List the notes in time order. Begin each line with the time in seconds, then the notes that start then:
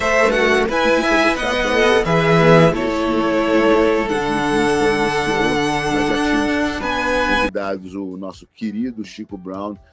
0.00 A3 A4 C5 E5
0.31 F#4 F#5
0.68 E4 B4 G#5
1.02 E5
1.36 B3 D#5 F#5
1.71 A4
2.04 E3 G#4 B4 E5
2.71 A3 E4 A4 C#5
4.08 D3 D4 F#5
6.14 D4
6.79 B3 B4 G#5